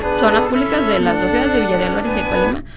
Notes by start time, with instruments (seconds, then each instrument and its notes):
0.00 cello B3, trombone D4, violin G#4, oboe B4
0.29 oboe A4
0.51 cello C#4, trombone E4, violin A4, oboe E5
1.02 cello D4, trombone D4, oboe F#5
1.79 cello C#4
2.04 cello B3, violin B4, oboe G#5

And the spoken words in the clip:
zonas públicas de las dos ciudades de Villa de Álvarez y de Colima.